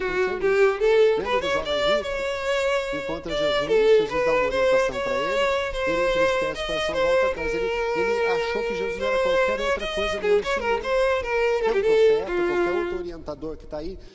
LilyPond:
\new Staff \with { instrumentName = "violin" } { \time 4/4 \tempo 4 = 147 fis'4 g'4 a'4 b'8 cis''8 | d''4 cis''2. | d''4 a'4 b'4 c''4 | cis''2 c''2 |
dis''4 c''4 ais'2~ | ais'2 c''4. cis''8 | dis''4 gis'8 cis''8 ais'8 c''4 ais'8~ | ais'8 a'16 g'16 a'4 f'2 | }